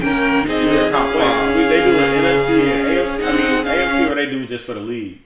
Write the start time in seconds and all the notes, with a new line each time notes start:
0.00 A#3 C#4 A#4 G5
0.45 C4 D#4 G#4 D#5
0.91 C#4 F5
1.84 C#3
2.75 C#4
3.19 C4 D#4 F#5
3.64 C#4 F5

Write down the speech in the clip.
He's he's still top Wait, five. we, they do an NFC and AFC. I mean AFC, or they do just for the league?